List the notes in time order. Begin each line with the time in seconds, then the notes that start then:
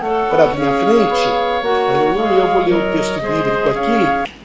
0.00 A3 A4 C#5 F#5
0.29 B3
0.53 C#4 G#4 F5
1.09 B3
1.62 A#3 F#4 F#5
2.16 G#3 G#4 F5
2.66 F#3 A#4 D#5
3.20 G#3 G#4 C5
3.73 C#4 C#5 F5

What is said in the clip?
para vir à frente. Aleluia. Eu vou ler o texto bíblico aqui.